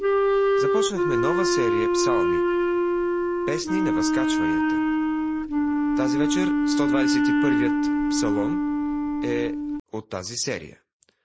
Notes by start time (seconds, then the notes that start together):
0.00 G4
0.94 F4
3.63 D#4
5.48 D4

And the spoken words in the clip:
Започнахме нова серия псалми– Песни на възкачванията. Тази вечер 121-ят псалом е от тази серия.